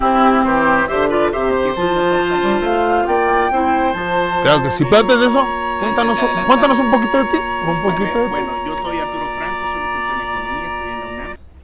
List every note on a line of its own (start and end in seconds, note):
0.00 0.86 C4
0.00 0.44 C4
0.00 0.44 E4
0.00 0.43 G4
0.44 0.87 E3
0.44 0.88 G4
0.44 0.87 C5
0.87 1.34 D3
0.87 1.09 G4
0.87 1.08 C5
0.87 1.09 E5
1.08 1.32 F4
1.08 1.30 B4
1.08 1.32 D5
1.31 1.75 C3
1.31 1.76 G4
1.31 3.07 C5
1.31 1.50 E5
1.50 1.72 C5
1.75 2.41 F3
1.75 3.52 F4
1.75 2.62 A5
2.42 2.60 G3
2.60 3.04 A3
2.60 3.06 F5
3.06 3.50 A#3
3.06 3.51 D5
3.06 3.93 G5
3.50 3.94 C4
3.50 3.94 E4
3.50 4.80 C5
3.93 4.80 F3
3.93 11.36 F4
3.93 4.80 A5
4.80 11.36 A#3
4.80 8.85 C#5
4.80 11.36 A#5
8.85 11.36 D5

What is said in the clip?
economía en general y que es un motor también de desarrollo para la economía local. Claro que sí. Pero antes de eso, cuéntanos, de cuéntanos un poquito de ti. un por poquito de ti. Bueno, yo soy Arturo Franco, soy licenciado en Economía, estudié en la UNAM.